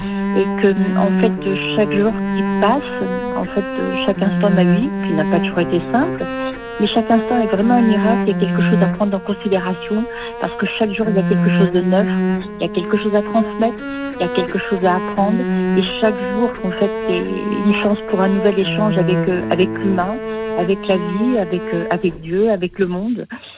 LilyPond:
\new Staff \with { instrumentName = "cello" } { \time 4/4 \tempo 4 = 87 g4 fis4 d4 g4 | b4 c'4 f4 g4 | c4 c'8 ais8 a4 g4 | f4 ais2. |
f4 fis4 gis2 | cis'8 b8 ais8 gis8 fis4 b4 | a4 gis4 a4 e4 | a,4 a4 gis4 a4 | }